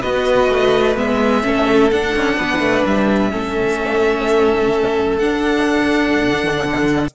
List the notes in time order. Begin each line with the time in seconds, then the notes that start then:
0.00 B3 F#4 B4 D#5
0.49 A3
0.96 G#3 B3 E5
1.42 A3 C#4 A4
1.90 D4 F#5
2.15 C#4
2.36 B3 B4
2.59 A3
2.85 G3 E5
3.31 A3 C#4 A4
5.18 D4 F#5
6.63 D3